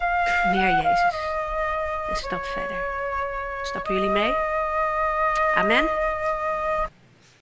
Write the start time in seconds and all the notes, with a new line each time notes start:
0.00 F5
0.54 F#5
0.83 F5
1.11 D#5
2.22 C#5
3.84 D#5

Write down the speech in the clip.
meer Jezus. Een stap verder. Stappen jullie mee? Amen.